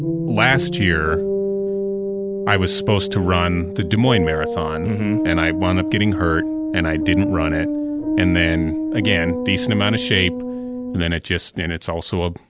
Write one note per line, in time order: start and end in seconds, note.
0.00 0.50 E3
0.51 1.01 F3
1.05 4.02 G3
4.02 5.00 A#3
5.00 7.00 D#4
7.00 8.00 D4
8.02 9.00 D#4
9.00 11.00 B3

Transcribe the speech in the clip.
last year I was supposed to run the Des Moines Marathon and I wound up getting hurt and I didn't run it. And then again, decent amount of shape and then it just and it's also a